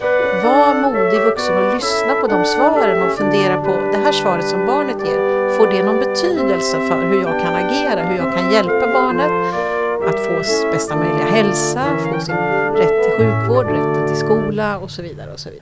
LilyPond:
<<
  \new Staff \with { instrumentName = "trumpet" } { \time 4/4 \tempo 4 = 132 fis''2 e''4 d''4 | e''4 fis''4 e''4 d''4 | b'2. d''4~ | d''2 e''2 |
g''4. f''8 e''4 f''4 | c''4 d''4 e''2 | d''2 e''8 f''16 g''16 f''4 | e''4.~ e''16 d''2~ d''16 | }
  \new Staff \with { instrumentName = "horn" } { \time 4/4 d''2 cis''4 b'4 | a'2 g'4 fis'4 | g'1~ | g'1~ |
g'2. f'8 g'8 | a'4 ais'2 e'4 | f'2 ais'4 a'4~ | a'4. g'8 fis'2 | }
  \new Staff \with { instrumentName = "trombone" } { \time 4/4 b'4 a'4. g'8 fis'4 | e'4 d'4. cis'8 d'4~ | d'2. b4~ | b2 c'2 |
d'2 c'2 | f'2 g'4 cis'4 | a2 cis'4 d'4~ | d'8 b8 cis'4 a2 | }
  \new Staff \with { instrumentName = "tuba" } { \time 4/4 b8 cis'8 d'4 a4 b4 | cis'4 d'4 a4 d4 | g1~ | g2 c'2 |
b2 c'4 a4 | f4 ais4 g4 a4 | d2 e4 f8 g8 | a4 a,4 d2 | }
>>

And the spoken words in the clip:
Var modig vuxen och lyssna på de svaren och fundera på det här svaret som barnet ger. Får det någon betydelse för hur jag kan agera, hur jag kan hjälpa barnet? Att få bästa möjliga hälsa, få sin rätt till sjukvård, rätten till skola och så vidare. Och så vidare.